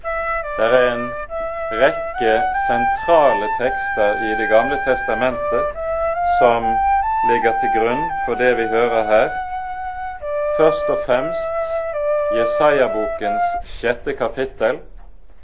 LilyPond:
\new Staff \with { instrumentName = "flute" } { \time 4/4 \tempo 4 = 141 e''4 d''2 e''4~ | e''4 fis''4 g''4 a''4~ | a''8 g''2.~ g''8~ | g''8 d''4 e''4 f''4 g''8~ |
g''8 a''4 g''4 a''8 g''8 fis''8~ | fis''1 | d''2 e''2 | d''2 e''4 f''4 | }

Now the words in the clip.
Det er en rekke sentrale tekster i Det gamle testamentet som ligger til grunn for det vi hører her. Først og fremst Jesaja-bokens sjette kapittel,